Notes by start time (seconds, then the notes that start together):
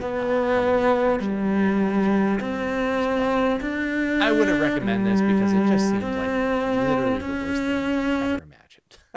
0.00 B3
1.19 G3
2.39 C4
3.61 D4
4.81 G3
6.01 C4
7.21 C#4